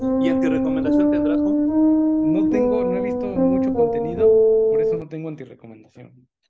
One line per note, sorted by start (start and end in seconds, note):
0.00 0.83 C4
0.84 1.67 D4
1.67 2.50 D#4
2.51 3.34 B3
3.35 3.74 C4
3.74 4.16 A#3
4.17 5.00 A3